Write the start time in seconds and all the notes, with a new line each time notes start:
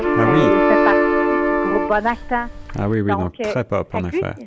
0.00 D4 F4 A4 D5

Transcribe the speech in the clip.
Ah oui. il a fait partie du groupe Bon Actant. Ah oui, oui, donc, très pop, en effet.